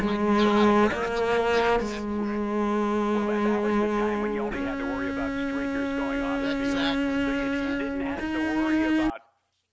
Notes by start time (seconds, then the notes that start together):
0.00 G#3
0.91 A#3
1.79 G#3
4.52 C#4
8.19 D#4